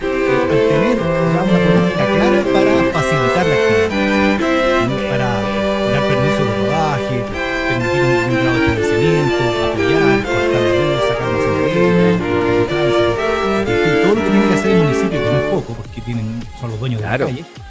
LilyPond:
<<
  \new Staff \with { instrumentName = "violin" } { \time 4/4 \tempo 4 = 123 c''2. d''4~ | d''4 c''4 e''4 fis''4 | g''4 e''4 d''2~ | d''2. g''4 |
a''4 g''4 a''2 | g''4 f''8 dis''8 d''4 c''4~ | c''4 ais'4 d''4 e''4 | f''4 e''2 d''4 | }
  \new Staff \with { instrumentName = "violin" } { \time 4/4 g'4 a'8 b'8 c''2 | b'4 g'4 c''2 | b'4 c''4 b'2~ | b'2. c''4~ |
c''4. ais'8 a'4 d''4 | g'4 c''4. ais'4. | a'4 f'4 ais'2 | a'4 ais'4 a'8 g'8 fis'4 | }
  \new Staff \with { instrumentName = "viola" } { \time 4/4 e'2 g'4 a'4 | g'8 f'8 e'4 g'4 a'4 | d'4 e'8 f'8 g'2~ | g'1 |
f'4 e'4 f'2 | e'4 f'4. g'16 gis'16 g'4 | f'8 dis'8 d'4 f'4 g'4 | f'8 e'8 d'4 cis'4 a4 | }
  \new Staff \with { instrumentName = "cello" } { \time 4/4 c'8 b8 a4 e4 f4 | g4 c4 c'8 b8 a4 | g4 c'4 g2~ | g2. e'4 |
f'4 c'8 cis'8 d'8 c'8 ais8 a8 | ais8 g8 a4 ais4 dis4 | f4 ais,4 ais4 a8 g8 | d'4 g4 a4 d4 | }
>>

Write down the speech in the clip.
eh, al tener ya una política clara para facilitar la actividad audiovisual, para dar permisos de rodaje, permitir un, grado de financiamiento, apoyar, cortar la luz, sacar una señalética, desviar un tránsito, en fin, todo lo que tiene que hacer el municipio, que no es poco, porque tienen, son los dueños de la calle,